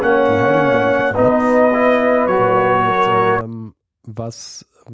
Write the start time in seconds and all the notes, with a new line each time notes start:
0.00 A#3 C#4 C#5 F#5
1.12 B3 D#4 B4 D#5
1.73 E4
2.27 F#3 F#4 C#5
2.85 A#4